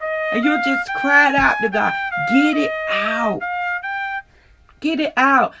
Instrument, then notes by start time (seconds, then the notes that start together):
trumpet
0.00 D#5
0.42 F5
0.87 G5
1.27 G#5
1.71 G5
2.11 F5
2.52 D#5
3.40 F5
3.82 G5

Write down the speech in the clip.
And you'll just cry it out to God. Get it out. Get it out.